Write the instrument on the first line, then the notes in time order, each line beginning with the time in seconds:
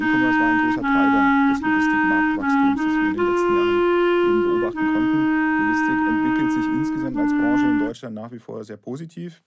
clarinet
0.00 D#4
0.79 C#4
1.60 D#4
2.39 C#4
2.75 D#4
3.15 F4
4.72 D#4
7.11 D4